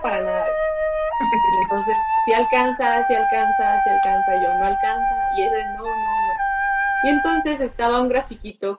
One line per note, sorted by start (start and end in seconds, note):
0.00 1.11 D#5
1.11 1.66 A#5
1.67 2.78 A5
2.78 5.83 G5
5.83 6.37 A5
6.37 7.48 G5